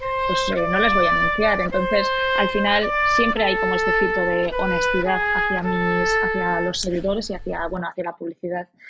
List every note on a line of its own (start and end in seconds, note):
0.00 0.56 C5
0.56 1.68 D5
1.71 2.82 C5
2.82 3.36 D5
3.36 4.48 A4
4.51 5.05 B4
5.05 5.61 G#4
5.63 6.75 A4